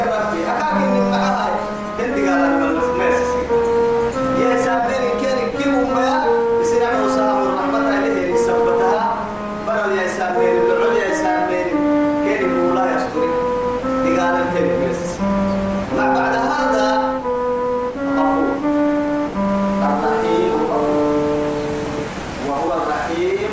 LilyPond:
\new Staff \with { instrumentName = "bassoon" } { \time 4/4 \tempo 4 = 87 gis4 g4 gis4 cis'4 | b4 ais4 c'4 gis4 | cis'8 c'8 ais4 c'4 cis'4 | ais4 gis2 ais4 |
dis'4 d'4 c'4 b4 | c'4 f4 g4 c4 | c'4 b4 cis'4 d'4 | g4 a4 d2 | }